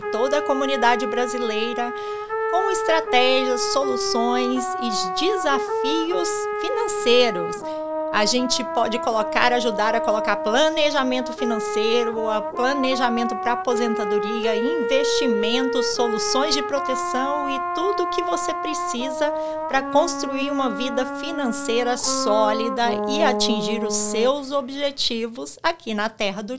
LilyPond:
\new Staff \with { instrumentName = "trombone" } { \time 4/4 \tempo 4 = 79 gis'2. a'4 | gis'4 g'4 fis'4~ fis'16 gis'16 a'8 | gis'2 dis'4 e'4 | dis'2. gis'4 |
dis'8 f'8 fis'4 gis'4 ais'4~ | ais'4 gis'4 f'2~ | f'4 dis'4 cis'2~ | cis'4 c'4 gis2 | }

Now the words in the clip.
toda a comunidade brasileira com estratégias, soluções e desafios financeiros a gente pode colocar, ajudar a colocar planejamento financeiro, planejamento para aposentadoria, investimentos, soluções de proteção e tudo o que você precisa para construir uma vida financeira sólida e atingir os seus objetivos aqui na terra do